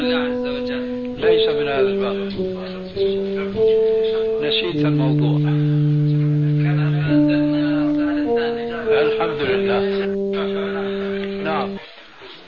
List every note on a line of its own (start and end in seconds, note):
0.00 1.18 B3
1.21 1.74 A3
1.74 2.33 G3
2.35 2.94 F#3
2.95 3.53 G3
3.53 4.70 A3
4.70 7.05 D3
7.07 8.25 D4
8.25 8.83 A#3
8.83 9.42 A3
9.43 11.78 G3